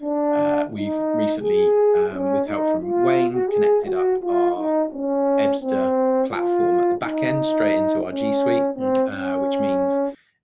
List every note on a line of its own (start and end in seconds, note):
0.00 0.70 D4
0.75 1.40 D#4
1.40 2.09 G#4
2.12 2.45 C#4
2.45 2.80 D#4
2.81 3.33 F4
3.33 3.48 F#4
3.48 3.83 G#4
3.86 4.21 F#4
4.21 4.55 F4
4.55 4.90 D#4
4.92 5.60 C#4
5.60 6.30 C4
6.30 7.00 F4
7.01 8.06 D#4
8.06 8.74 C#4
8.74 9.09 C4
9.10 10.14 C#4